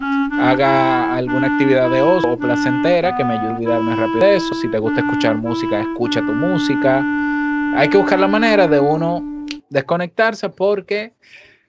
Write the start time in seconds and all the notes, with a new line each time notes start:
0.00 C#4
0.29 D4
0.61 E4
1.24 D4
1.80 E4
2.37 D4
3.00 B3
3.62 E4
4.81 D4
5.41 E4
6.00 D4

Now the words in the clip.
haga alguna actividad de ocio o placentera que me ayude a olvidarme rápido de eso. Si te gusta escuchar música, escucha tu música. Hay que buscar la manera de uno desconectarse porque